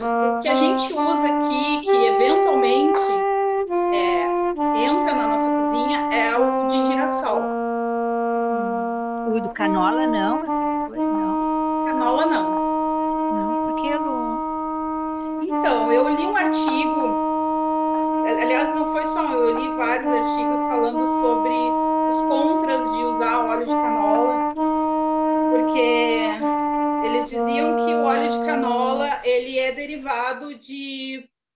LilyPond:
\new Staff \with { instrumentName = "saxophone" } { \time 4/4 \tempo 4 = 66 ais8 c'8 d'4 g'2 | f'4 d'2 c'4 | ais2~ ais8 dis'4 d'8 | dis'1~ |
dis'4 d'4 dis'2~ | dis'2 d'4 dis'4~ | dis'2 d'4 dis'4~ | dis'4 d'4 ais2 | }